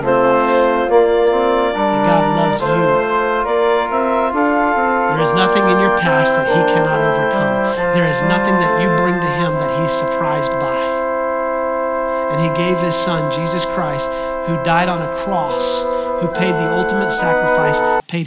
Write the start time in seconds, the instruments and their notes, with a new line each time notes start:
0.00 bassoon A3, trombone C4, flute F4, clarinet C5
0.88 bassoon A#3, trombone A#3, clarinet D5
1.31 trombone C4
1.72 bassoon G3, trombone D4, flute A#4
2.59 bassoon A3, trombone F4, flute C5, clarinet C5
3.44 bassoon A#3, flute A#4, clarinet D5
3.90 bassoon C4, clarinet E5
4.32 bassoon D4, flute A4, clarinet F5
4.75 bassoon C4
5.16 bassoon A#3, flute D5, clarinet G5
6.02 bassoon C4, trombone E4, flute C5
6.45 bassoon A#3, trombone D4
6.90 bassoon A3, trombone E4
7.31 bassoon G3
7.76 bassoon F3, trombone F4, clarinet A5
8.19 bassoon G3
8.60 bassoon A3
9.04 bassoon F3
9.44 bassoon C4, trombone E4, clarinet G5
15.45 bassoon B3
16.31 bassoon A3, clarinet F#5
17.16 bassoon B3, trombone D#4, flute B4
17.61 flute A4